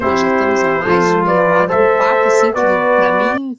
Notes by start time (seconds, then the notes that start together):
0.00 C4 E4 G4 C5
0.83 F3 F4 A4
1.26 B4 D5
1.67 A3 A4 C5 E5
2.52 B3 F#4 B4 D5